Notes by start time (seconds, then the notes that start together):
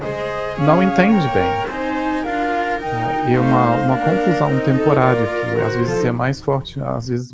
0.00 G#3 G#4 C5 D#5
0.56 C#4 C#5 F5
1.10 C4 A#4 G5
1.24 A#3
1.67 C4 D#4 C5 G#5
2.22 D4 F4 A#4 F5
2.78 D#4 G5
3.34 A3 C5 F5
3.89 A#3 D4 A#4
4.44 C4 D#4 D#5
4.74 A4
4.99 A#3 F4 A#4 D5
5.56 D#3 F#4 C5
5.84 F3 F4 A4
5.97 D#4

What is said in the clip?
não entende bem. Uh, e é uma, uma confusão temporária que às vezes é mais forte, às vezes